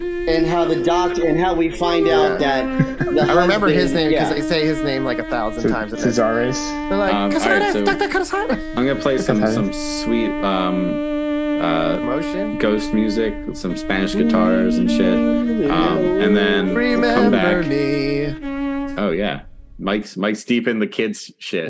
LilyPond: \new Staff \with { instrumentName = "viola" } { \time 4/4 \tempo 4 = 101 f'2. g'4 | c'4 f'4 dis'2~ | dis'2 d'2~ | d'2 dis'2 |
d'1~ | d'2. dis'4~ | dis'4 d'4 dis'2 | d'4 dis'2 cis'4 | }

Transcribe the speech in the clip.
And how the doctor and how we find out that the I remember his name because yeah. they say his name like a thousand Ce- times. In this. Cesares. They're like, Um, Casares, so- Dr. Casares. I'm gonna play some some sweet um uh Motion. ghost music, some Spanish guitars and shit. Um, and then we'll come Remember back. me. Oh yeah, Mike's Mike's deep in the kids shit.